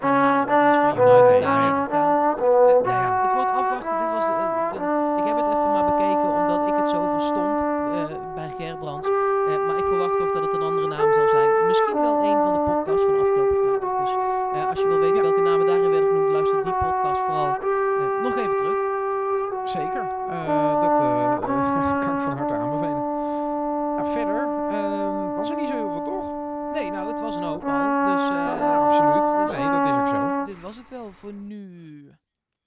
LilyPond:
\new Staff \with { instrumentName = "trombone" } { \time 4/4 \tempo 4 = 63 cis'8 d'8 b8 cis'8 d'8 b8 fis'4 | e'4 d'2.~ | d'8 fis'4 g'2 a'8~ | a'8 d'4 g'4 fis'4 g'8~ |
g'4. fis'4 g'4.~ | g'8 fis'4 d'4 cis'4 d'8~ | d'1~ | d'4 cis'4 d'4 cis'4 | }